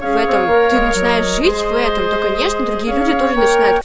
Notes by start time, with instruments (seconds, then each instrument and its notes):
0.00 bassoon C#4, clarinet G#4, oboe C#5, flute F5
0.27 bassoon C4
0.46 bassoon A#3, clarinet A#4
0.73 bassoon G#3
0.94 bassoon F#3, flute D#5
1.42 bassoon G#3, clarinet G#4, oboe C5
2.86 bassoon C#4, oboe C#5, flute F5
3.35 bassoon A#3, clarinet A#4, flute G5